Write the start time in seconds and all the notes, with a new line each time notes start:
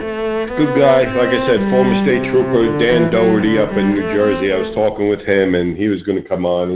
0.00 A3
0.48 B3
1.04 C4
1.55 G3
2.11 C3
2.61 D3
2.91 E3
3.13 F#3
3.42 D3
3.70 G3
3.97 A3
4.19 C4
4.50 A3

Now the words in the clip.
good guy, like I said, former state trooper Dan Doherty up in New Jersey. I was talking with him, and he was going to come on.